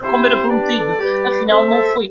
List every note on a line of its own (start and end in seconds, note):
0.00 0.49 C4
0.00 0.48 E4
0.00 0.76 G4
0.00 0.50 C5
0.48 0.97 B3
0.48 0.98 D4
0.48 1.49 D5
0.76 1.01 A4
0.97 1.47 G3
0.97 1.47 G4
0.97 1.49 B4
1.47 1.97 A3
1.47 1.71 C4
1.47 1.98 C5
1.47 1.98 E5
1.71 1.96 A4